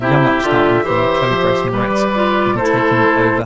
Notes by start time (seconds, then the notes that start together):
0.00 C3 E4 G4 E5
0.42 D3 F4
0.83 E3 G4 C5
1.29 F3
1.71 G3 B4 D5
2.15 F4
2.55 A3 E4 A4 C5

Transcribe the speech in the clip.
young upstart in the form of Chloe Grace Moretz will be taking over